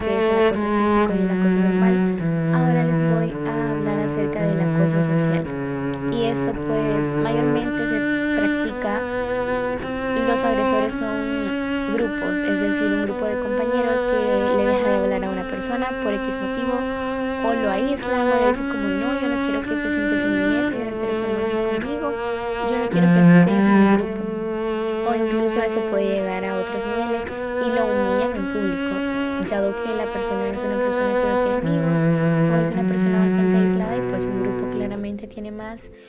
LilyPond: \new Staff \with { instrumentName = "cello" } { \time 4/4 \tempo 4 = 55 a8 gis8 fis4 e4 d4 | e4 cis4 d4 d'4 | b4 c'4 cis'4 d'4 | b2 c'2~ |
c'8 b8 cis'4 d'4 a4 | ais4 f8 g8 a2 | ais4 b4 cis'4 ais4 | b4 e4 fis4 b,4 | }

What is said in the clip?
que es el acoso físico y el acoso verbal, ahora les voy a hablar acerca del acoso social. Y esto pues mayormente se practica, los agresores son grupos, es decir, un grupo de compañeros que le deja de hablar a una persona por X motivo o lo aíslan o le dicen como no, yo no quiero que te sientes en mi mesa, yo no quiero que almuerces conmigo, yo no quiero que estés en mi grupo. O incluso eso puede llegar a otros niveles y lo humillan en público, dado que la persona es una persona que no tiene amigos o es una persona bastante aislada y pues un grupo claramente tiene más